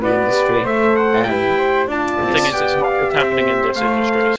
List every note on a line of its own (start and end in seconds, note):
0.00 0.63 B3
0.00 0.29 F#4
0.00 0.62 B4
0.00 0.66 D5
0.29 0.60 G4
0.62 1.26 A3
0.62 1.26 A4
0.62 1.25 C5
0.62 0.96 E5
0.96 1.23 F#5
1.23 1.87 E4
1.23 1.88 G4
1.23 1.57 B4
1.23 1.86 G5
1.57 1.87 C5
1.87 2.18 D4
1.87 2.51 F4
1.87 3.12 D5
1.87 2.52 A5
2.21 2.52 C4
2.52 3.14 B3
2.52 3.76 G4
2.52 2.83 G5
2.83 3.10 F5
3.10 3.75 C4
3.10 4.36 C5
3.10 3.72 E5
3.75 4.36 A3
3.75 4.36 A4
3.75 4.36 F5